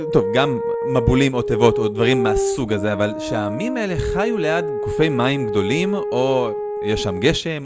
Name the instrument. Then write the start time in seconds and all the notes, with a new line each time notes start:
horn
0.00 A#4
1.30 G#4
1.92 G4
2.57 D#4
3.86 G#4